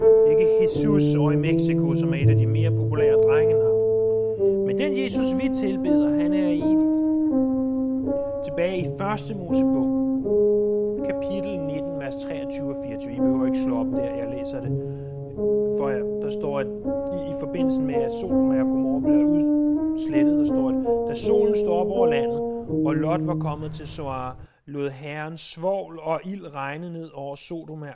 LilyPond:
\new Staff \with { instrumentName = "tuba" } { \time 4/4 \tempo 4 = 82 a4 d4 e4 a,4 | a2 g4 c'4 | d'4 dis'4 c'4 cis'4 | cis4 c'4 gis4 cis'4~ |
cis'2 c'4 cis'4 | cis4 gis2 cis'4 | c'8 ais8 c'4 d'4 dis'8 d'8 | c'8 ais8 gis4 ais4 dis4 | }